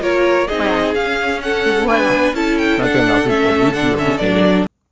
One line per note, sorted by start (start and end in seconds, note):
0.00 0.47 A#3
0.00 0.47 F4
0.00 0.47 A#4
0.00 0.47 C#5
0.47 0.95 C4
0.47 0.96 D#4
0.47 1.40 G#4
0.47 0.94 D#5
0.94 1.86 C#4
0.94 1.89 C#4
0.94 1.41 F5
1.42 1.89 A4
1.42 1.87 F#5
1.86 2.33 B3
1.86 2.34 D4
1.86 2.35 B4
1.86 2.33 G#5
2.33 2.79 C#4
2.33 2.80 E4
2.33 4.67 A4
2.33 2.58 A5
2.58 2.81 G5
2.80 3.25 D4
2.80 3.27 D4
2.80 3.29 F#5
3.25 3.72 A3
3.25 3.73 C#4
3.25 3.72 E5
3.72 4.19 D3
3.72 3.97 D4
3.72 3.95 F#5
3.97 4.20 C#4
3.97 4.17 E5
4.17 4.66 F#3
4.17 4.67 D4
4.17 4.64 D5